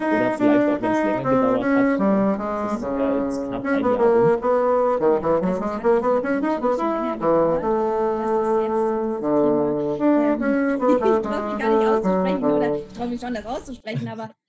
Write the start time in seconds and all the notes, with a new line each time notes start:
0.00 D#4
0.39 D4
0.82 D#4
1.23 C4
1.59 C#4
1.98 G3
2.37 G#3
2.80 C#3
3.63 C#4
3.81 B3
3.97 A#3
4.41 B3
4.99 D#3
5.21 E3
5.40 F#3
5.59 G#3
5.83 A#3
6.01 B3
6.22 C#4
6.41 D#4
6.61 B3
6.77 E4
7.19 E3
7.61 A3
9.20 D3
9.98 D4
10.39 C#4
10.78 B3
10.99 A3
11.23 G#3
11.61 A3
12.02 F#3
12.40 D3